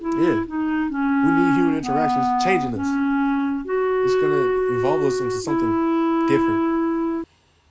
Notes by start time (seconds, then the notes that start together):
0.00 E4
0.46 D#4
0.90 C#4
1.80 B3
2.74 C#4
3.64 F#4
5.44 E4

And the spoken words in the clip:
yeah, we need human interactions changing us. It's gonna evolve us into something different.